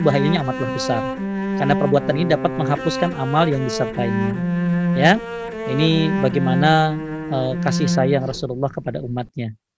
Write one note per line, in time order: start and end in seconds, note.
0.00 0.39 G3
0.40 1.17 C4
1.17 1.96 G3
1.96 2.75 C3
2.77 3.12 C4
3.12 3.51 A#3
3.54 3.94 A3
3.96 4.34 G3
4.34 5.13 F3
5.13 5.52 A#3
5.52 5.91 A3
5.91 6.30 G3
6.31 6.70 F3
6.71 7.49 D#3
7.49 8.28 F3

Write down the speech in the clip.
bahayanya amatlah besar karena perbuatan ini dapat menghapuskan amal yang disertainya. Ya, ini bagaimana uh, kasih sayang Rasulullah kepada umatnya.